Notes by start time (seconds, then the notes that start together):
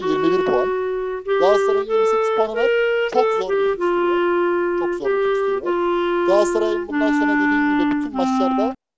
0.00 F#4
1.25 G4
1.86 A4
2.53 A#4
3.12 A4
3.46 G4
3.77 F4
5.01 G4
5.62 F4
6.89 D4
8.11 C4